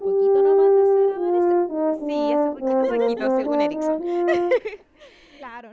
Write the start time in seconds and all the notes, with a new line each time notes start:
0.00 G4
1.15 F4
1.69 D#4
2.00 D4
2.59 C4
2.88 A#3
3.17 C4
3.43 D4
3.71 D#4
3.98 F4